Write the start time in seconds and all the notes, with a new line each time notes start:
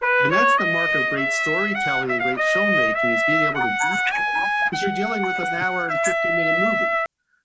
0.01 B4
0.30 C#5
0.58 D#5
1.16 E5
1.74 F#5
2.09 E5
2.19 F5
2.36 D#5
2.94 E5
3.55 F#5
4.11 G#5
4.72 F#5
5.89 E5